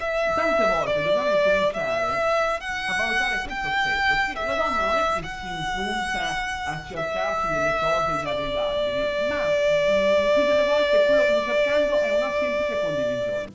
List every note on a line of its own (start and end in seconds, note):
0.00 0.86 E5
0.86 1.73 D5
1.73 2.60 E5
2.60 3.47 F#5
3.49 4.35 G5
4.35 5.22 E5
5.23 6.96 F#5
6.96 8.25 E5
8.25 13.47 D5